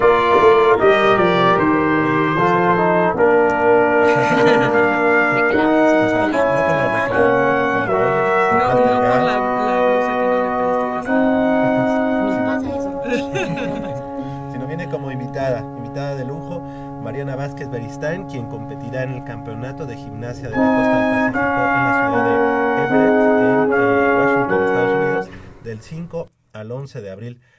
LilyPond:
<<
  \new Staff \with { instrumentName = "trumpet" } { \time 4/4 \tempo 4 = 76 d''4 dis''8 d''8 c''2 | ais'2 f''4 fis''4 | gis''4 fis''4 e''4 dis''4~ | dis''2 fis''2 |
f''1~ | f''1~ | f''2 gis''4 f''4 | fis''2 f''4 fis''4 | }
  \new Staff \with { instrumentName = "horn" } { \time 4/4 ais'2. a'4 | ais'1 | cis''2 ais'4 b'4~ | b'2 gis'2~ |
gis'1~ | gis'1~ | gis'1 | ais'4 gis'2 ais'4 | }
  \new Staff \with { instrumentName = "trombone" } { \time 4/4 f'4 g'2 f'8 dis'8 | d'2. dis'4 | e'4 cis'4 fis'2~ | fis'2 dis'2 |
cis'1~ | cis'1~ | cis'2 dis'4 cis'4~ | cis'4 dis'4 cis'2 | }
  \new Staff \with { instrumentName = "tuba" } { \time 4/4 ais8 a8 g8 f8 dis4 f4 | ais2. dis'4 | cis'4 ais4 fis4 b4~ | b2 c'2 |
cis'2 cis2~ | cis1~ | cis2 c'4 cis'4 | ais4 c'4 cis'4 fis4 | }
>>